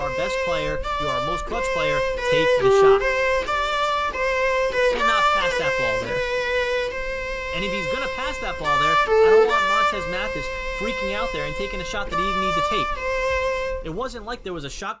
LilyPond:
\new Staff \with { instrumentName = "viola" } { \time 4/4 \tempo 4 = 139 c''2 d''4. c''8~ | c''4 b'4 g'4 c''4 | d''4. c''4. b'8 d''8~ | d''8 c''16 b'16 c''4 b'2 |
c''1 | d''4 a'4 d''4 c''4~ | c''1 | d''2 c''2 | }